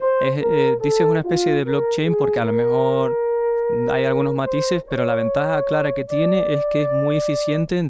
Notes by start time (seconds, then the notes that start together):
0.00 C5
0.40 A#4
0.80 A4
1.24 F4
1.65 A#4
2.02 G#4
2.42 A#4
4.44 C5
4.87 C#5
6.08 D5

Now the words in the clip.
es, eh, dice es una especie de blockchain porque a lo mejor hay algunos matices, pero la ventaja clara que tiene es que es muy eficiente en